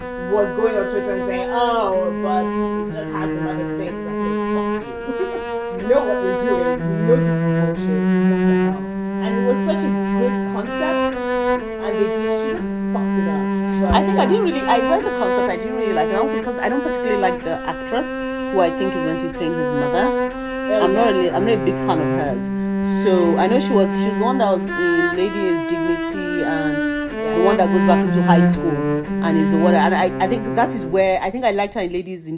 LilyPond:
\new Staff \with { instrumentName = "cello" } { \time 4/4 \tempo 4 = 62 b2 gis4 dis4 | gis4 ais4 b4 e4 | fis4 g2 c'8 b8 | a4 g2 c'8 b8 |
a4 b4 c'2 | b4 c'4 c4 g4~ | g4. f'8 e'4 d'4 | a8 g8 f8 d8 g4 c4 | }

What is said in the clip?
was going on Twitter and saying, "Oh, but just has the mother's face," it's like, no, fuck you. you know what you're doing. You know this is bullshit. What the hell? And it was such a good concept, and they just she just fucked it up. But, I think I didn't really. I read the concept. I didn't really like it, and also because I don't particularly like the actress who I think is meant to be playing his mother. Oh, I'm not yes, really. yeah. I'm not a big fan of hers. So I know she was. She was the one that was in Lady of Dignity and the one that goes back into high school and is the one. And I, I think that is where I think I liked her in Ladies in